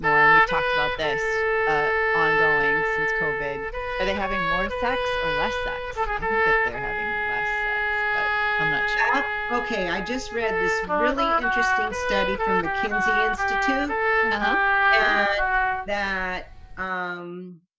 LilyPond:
\new Staff \with { instrumentName = "oboe" } { \time 4/4 \tempo 4 = 121 a'4 b'4 a'2~ | a'2.~ a'8 b'8~ | b'8 cis''4 b'2~ b'8 | a'16 gis'16 a'4 gis'2~ gis'8~ |
gis'1~ | gis'4 a'4 d'8 e'8 fis'4 | b'4 a'8 g'8 fis'4 g'4 | a'4 g'2 fis'4 | }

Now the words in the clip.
more and we've talked about this uh ongoing since COVID. Are they having more sex or less sex? I think that they're having less sex, but I'm not sure. Uh, okay, I just read this really interesting study from the Kinsey Institute Uh-huh. and that um,